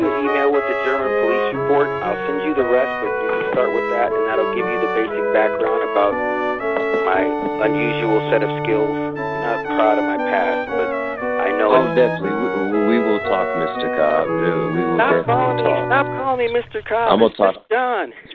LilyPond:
<<
  \new Staff \with { instrumentName = "trumpet" } { \time 4/4 \tempo 4 = 118 cis''8 dis''8 e''4 dis''4 cis''4~ | cis''4 dis''4 b'4 e''4 | cis''4 d''4 b'4 cis''4 | d''4 e''4 fis''2~ |
fis''2 a''4 fis''4 | g''4 fis''8 e''8 d''4 gis''4 | fis''4 e''2 dis''4 | cis''2 b'2 | }
  \new Staff \with { instrumentName = "horn" } { \time 4/4 gis'4 cis''4 c''4 gis'4 | ais'4 b'2. | a'2 b'4. a'8 | fis'4 a'2.~ |
a'1 | b'4 cis''4 b'2 | ais'4 b'4 cis''4 b'4~ | b'4 ais'4 fis'2 | }
  \new Staff \with { instrumentName = "trombone" } { \time 4/4 e'8 fis'8 gis'4. fis'8 e'4 | fis'2. e'4~ | e'4 fis'4 e'2 | d'4 cis'4 d'2~ |
d'2 e'4 d'4~ | d'4 cis'4 fis'4 e'8 dis'8 | cis'4 gis'4 fis'2 | gis'4 fis'8 e'8 d'2 | }
  \new Staff \with { instrumentName = "tuba" } { \time 4/4 cis'2 gis4 cis4 | fis4 b4 a4 gis4 | a8 g8 fis4 gis4 a4 | b4 a4 d'4 d4~ |
d4 d'4 cis'4 d'4 | b4 ais4 b4 e4 | fis4 gis4 ais4 b4 | e4 fis4 b,2 | }
>>